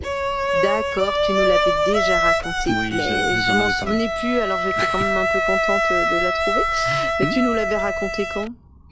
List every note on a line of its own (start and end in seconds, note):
0.03 0.98 C#5
0.98 1.94 D5
1.94 2.42 E5
2.43 2.66 F#5
2.66 2.90 G5
2.90 3.85 F#5
3.85 8.45 E5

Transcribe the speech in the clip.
D'accord, tu nous l'avais déjà raconté, Oui, je- mais je, j'en m'en souvenais plus, alors j'étais quand même un peu contente de la trouver. Mais Mhm. tu nous l'avais raconté quand?